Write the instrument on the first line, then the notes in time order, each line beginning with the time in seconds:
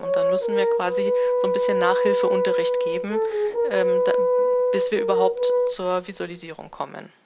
horn
0.00 C#5
0.41 A#4
0.83 B4
3.09 A4
3.30 G#4
3.53 A#4
3.69 B4
4.94 A#4
5.35 B4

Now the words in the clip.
Und dann müssen wir quasi so ein bisschen Nachhilfeunterricht geben, ähm, da, bis wir überhaupt zur Visualisierung kommen.